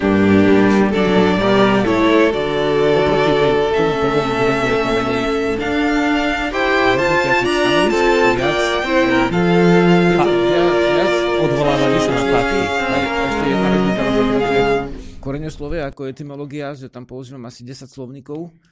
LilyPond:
<<
  \new Staff \with { instrumentName = "violin" } { \time 4/4 \tempo 4 = 129 g'2 d''2 | cis''4 d''2. | e''1 | f''2 g''4 a''4 |
ais''4 a''4 g''2 | f''2 d''2~ | d''4 dis''4 f''2~ | f''4 dis''2 f''4 | }
  \new Staff \with { instrumentName = "violin" } { \time 4/4 d'2 a'4 ais'4 | a'1~ | a'1~ | a'2 c''2 |
d''4 a'4 d''4 c''8 ais'8 | a'2 ais'2~ | ais'4 gis'2. | ais'2 gis'2 | }
  \new Staff \with { instrumentName = "viola" } { \time 4/4 ais2 d'4 g'4 | e'4 fis'2. | cis'1 | d'2 g'4 f'4~ |
f'2. e'4 | f'1~ | f'4 dis'4 cis'2~ | cis'2 c'4 gis4 | }
  \new Staff \with { instrumentName = "cello" } { \time 4/4 g,4 g4 fis4 g4 | a4 d2. | a1 | d'2 e'4 f'4 |
d'4 c'4 ais4 c'4 | f2 ais2~ | ais4 c'4 cis'4. c'8 | ais8 gis8 fis4 gis4 cis4 | }
>>